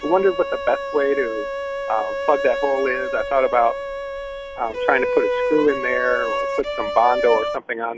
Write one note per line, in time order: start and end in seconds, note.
0.00 4.74 C#5
4.74 5.68 B4
5.68 6.63 C#5
6.63 7.57 D5